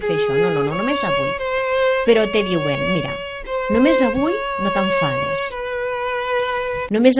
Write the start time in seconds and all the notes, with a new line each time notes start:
0.01 G#4
0.70 C#5
1.39 C5
2.05 C#5
3.46 C5
4.15 C#5
5.50 B4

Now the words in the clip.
fer això, no, no, no, només avui. Però te diuen, mira, només avui no t'enfades, només